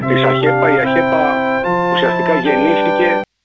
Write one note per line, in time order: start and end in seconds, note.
0.00 0.80 C3
0.00 0.39 C4
0.00 0.82 G4
0.00 0.42 E5
0.39 0.80 D4
0.39 0.85 F5
0.80 1.61 C4
0.80 1.62 E4
0.80 2.45 C5
0.80 1.64 G5
1.62 2.44 F3
1.62 2.02 F4
1.62 2.45 A5
2.07 2.43 E4
2.43 3.24 G3
2.43 3.24 D4
2.43 3.24 B4
2.43 3.24 G5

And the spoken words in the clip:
της ΑΧΕΠΑ. Η ΑΧΕΠΑ ουσιαστικά γεννήθηκε